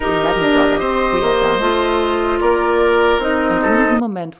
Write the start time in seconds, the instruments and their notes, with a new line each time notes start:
0.00 bassoon D#4, clarinet G4, oboe A#4, flute D#5
0.40 bassoon D4
0.79 bassoon C4, oboe C5
1.21 bassoon A#3
1.60 bassoon A3, clarinet F4
2.40 bassoon A#3, oboe A#4, flute D5
3.18 bassoon C4, clarinet D#4, flute D#5
3.62 oboe A4